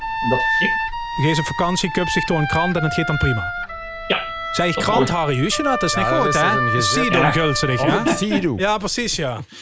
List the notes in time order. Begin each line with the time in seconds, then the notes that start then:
0.00 A5
0.91 A#5
1.84 A5
2.30 G5
2.74 F5
3.68 E5
5.50 D5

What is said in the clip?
En dat vind ik Geef op vakantie, kup zich door een krant en het gaat dan prima. Ja. Zeg krant, Harry Huisje, dat is ja, niet goed, hè? Sidon gulserig, ja? Ja, precies, ja.